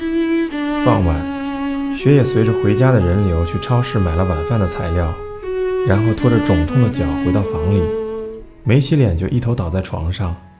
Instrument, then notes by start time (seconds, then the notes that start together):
viola
0.00 E4
0.51 D4
1.00 C#4
1.99 F#4
2.99 G#4
5.43 F#4
5.92 E4
6.19 D4
6.68 B3
6.93 C#4
7.41 A3